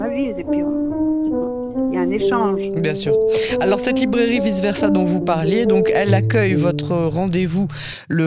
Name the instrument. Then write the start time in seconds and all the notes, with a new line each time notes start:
tuba
0.00 C#4
0.47 D4
0.90 D#4
1.30 B3
1.74 C4
2.18 G3
3.05 A3
3.49 B3
3.88 C4
4.33 C#4
4.78 D4
5.20 F3
5.42 G3
5.63 A3
6.06 A2
6.47 D3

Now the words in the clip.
avise, et puis on, il y a un échange. Bien sûr. Alors cette librairie Vice Versa dont vous parliez, donc elle accueille votre rendez-vous le